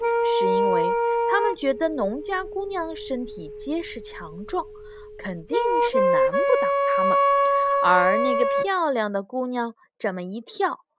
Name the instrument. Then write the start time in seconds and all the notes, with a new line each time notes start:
saxophone
0.00 A#4
1.55 G#4
5.50 A#4
5.92 C5
6.30 C#5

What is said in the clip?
是因为他们觉得农家姑娘身体结实强壮，肯定是难不倒他们；而那个漂亮的姑娘这么一跳，